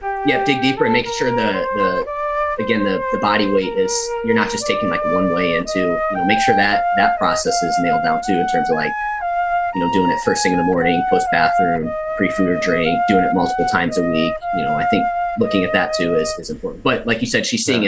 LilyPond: \new Staff \with { instrumentName = "flute" } { \time 4/4 \tempo 4 = 117 g'4. a'8 ais'4 c''4 | d''4 c''2 ais'4~ | ais'4 d''2 dis''4 | g''4 f''4 dis''8 f''4. |
fis''4 gis''4 f''4 ais''4 | gis''4 fis''4 f''4 dis''4~ | dis''4 f''4 fis''4 dis''4 | f''2 dis''2 | }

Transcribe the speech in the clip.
yeah, dig deeper and making sure the the again the the body weight is you're not just taking like one way into you know make sure that that process is nailed down too in terms of like you know doing it first thing in the morning post bathroom pre food or drink doing it multiple times a week you know i think looking at that too is is important but like you said she's seeing yeah.